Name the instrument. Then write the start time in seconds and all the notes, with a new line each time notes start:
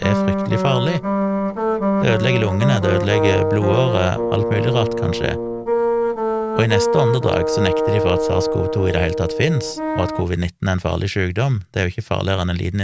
bassoon
0.01 G3
0.48 F#3
1.02 G3
1.55 A3
1.79 G3
2.05 F#3
2.59 G3
2.80 F3
3.08 D#3
3.59 F3
4.13 A#2
5.65 A#3
6.14 A3
6.68 A#3
7.19 D#3
9.75 D#4